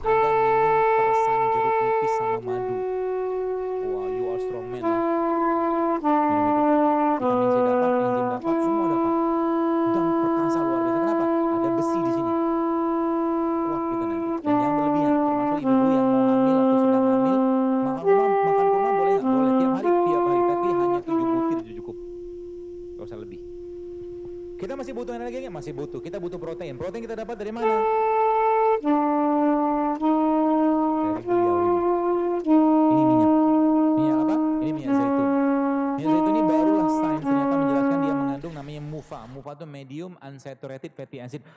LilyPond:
\new Staff \with { instrumentName = "saxophone" } { \time 4/4 \tempo 4 = 50 a'2 fis'2 | e'4 d'4 b4 e'4~ | e'1 | d'4 c'2 g'4 |
c'8 f'4 e'8 f'2~ | f'2. a'4 | d'4 dis'4 f'4 dis'4~ | dis'4 cis'4 dis'4 cis'4 | }